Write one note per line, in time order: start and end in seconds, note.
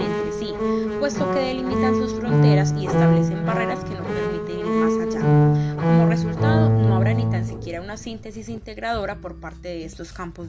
0.00 0.58 G#3
0.58 0.86 A3
0.86 1.15 G#3
1.17 1.70 F#3
1.70 2.28 A3
2.29 2.87 D3
2.91 3.47 E3
3.47 4.05 F#3
4.06 4.64 G#3
4.64 5.21 A3
5.21 5.79 D3
5.80 6.38 E3
6.38 7.54 A2